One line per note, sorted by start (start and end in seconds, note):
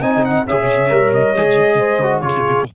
0.00 0.45 C4
0.00 0.46 D#4
0.00 0.44 D#5
0.00 0.24 G#5
0.24 0.46 F#5
0.46 0.90 C#4
0.46 0.89 G#4
0.46 1.77 C#5
0.46 1.13 E5
0.89 1.33 G3
0.89 1.33 A#4
1.13 2.21 D#5
1.33 2.21 G#3
1.33 2.02 G#4
1.77 2.21 C5
2.02 2.22 F#4
2.21 2.65 C#3
2.21 2.65 F4
2.21 2.65 G#4
2.21 2.65 C#5